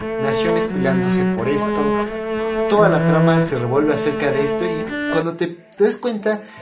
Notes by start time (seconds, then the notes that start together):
0.00 A3
0.69 F#3
1.39 G#3
2.07 A3
2.78 E3
3.48 A3
4.89 D4